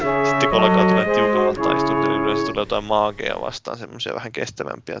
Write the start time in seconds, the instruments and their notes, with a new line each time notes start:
0.00 cello C#3, saxophone G#4 C#5, trumpet E5
0.51 cello F#3, saxophone A4, trumpet D#5
1.03 cello G#3, saxophone G#4 C5
1.29 saxophone F#4
1.54 cello C#3, saxophone E4 G#4, trumpet C#5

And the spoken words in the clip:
sitten kun alkaa tulee tiukemmat taistelut, eli yleensä tulee jotain maageja vastaan, semmoisia vähän kestävämpiä